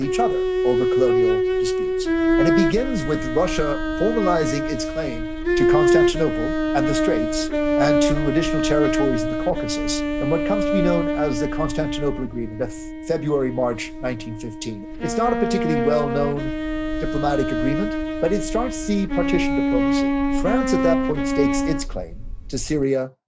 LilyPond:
\new Staff \with { instrumentName = "viola" } { \time 4/4 \tempo 4 = 88 fis'2. e'4 | dis'1 | f'4 dis'2 d'4 | dis'2 d'2~ |
d'2 dis'2~ | dis'2 ais2 | dis'1 | cis'2 c'4 cis'4 | }